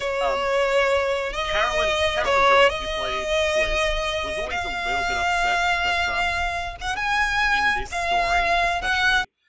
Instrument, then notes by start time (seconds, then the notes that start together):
violin
0.00 C#5
1.33 D#5
2.24 C#5
2.69 D#5
4.50 F5
6.80 F#5
6.96 G#5
7.91 F5
8.81 F#5